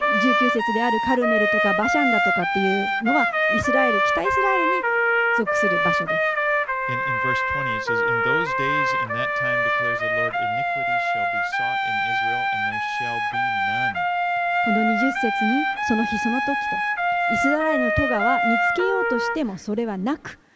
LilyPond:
\new Staff \with { instrumentName = "trumpet" } { \time 4/4 \tempo 4 = 99 d''4 ais''4 dis''4 f''4 | g''4 f''8 dis''8 d''4 c''4 | ais'4 d''4 dis''8 d''8 c''4~ | c''4 ais'4 c''4 d''4~ |
d''8 dis''8 f''2 g''4~ | g''4 gis''4 g''4 f''4~ | f''4 g''4 gis''2 | f''4 dis''4 f''4 ais'4 | }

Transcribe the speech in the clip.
19節であるカルメルとかバシャンだとかっていうのはイスラエル北イスラエルに 属する場所です。In, in verse 20, it says, In those days, in that time, declares the Lord, iniquity shall be sought in Israel, and there shall be none. この20節に、その日その時と、イスラエルの戸川は見つけようとしてもそれはなく、